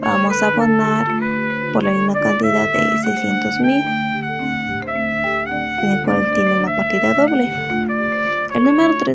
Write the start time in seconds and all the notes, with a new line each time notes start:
0.02 C#5
0.29 B4
0.60 A4
1.20 B4
1.81 C#5
2.13 D5
2.42 E5
3.03 F#5
3.63 G5
4.22 F#5
4.86 E5
5.46 F#5
6.07 D5
6.67 E5
7.26 F#5
7.88 D5
8.49 C#5